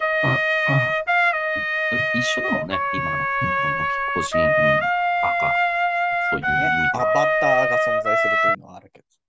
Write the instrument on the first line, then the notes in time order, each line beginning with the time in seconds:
trumpet
0.00 D#5
1.07 F5
1.32 D#5
2.70 C#5
4.31 D#5
4.81 F5
6.42 F#5
6.98 D#5
8.04 E5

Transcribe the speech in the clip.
あ、あ あ一緒だもんね、今の、この個人赤。そういう意味ではアバターが存在するというのはあるけど。